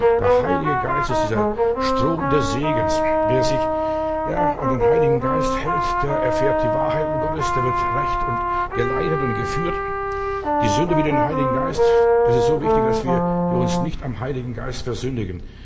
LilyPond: \new Staff \with { instrumentName = "trombone" } { \time 4/4 \tempo 4 = 138 ais8 b8 cis'8 fis'8 f'8 dis'8 gis8 ais8 | c'4 cis'4 dis'2~ | dis'2 d'8 c'8 ais4 | c'4 f'4 dis'2~ |
dis'4 f'2. | g'1 | d'4 dis'8 d'8 c'4 ais4~ | ais4 a4 f2 | }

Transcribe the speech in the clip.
Der Heilige Geist ist dieser Strom des Segens. Wer sich ja, an den Heiligen Geist hält, der erfährt die Wahrheiten Gottes, der wird recht und geleitet und geführt. Die Sünde wie den Heiligen Geist, das ist so wichtig, dass wir, uns nicht am Heiligen Geist versündigen.